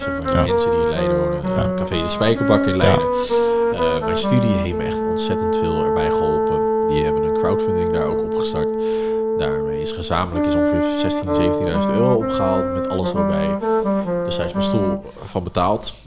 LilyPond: \new Staff \with { instrumentName = "bassoon" } { \time 4/4 \tempo 4 = 128 cis'8 c'8 ais4 f4 fis4 | gis4 cis'4 b4 ais4 | b8 a8 g4 a2~ | a1~ |
a1~ | a2 d'2 | d4 g4 c'4.~ c'16 f16 | g4 a8 g8 f4 g4 | }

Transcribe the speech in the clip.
Zeg maar, de Ja. mensen die in Leiden wonen. Ja. Eh, Café de Spijkerbak in Leiden. Mijn studie heeft me echt ontzettend veel erbij geholpen. Die hebben een crowdfunding daar ook opgestart. Daarmee is gezamenlijk is ongeveer 16.000, 17.000 euro opgehaald met alles erbij. Dus daar is mijn stoel van betaald.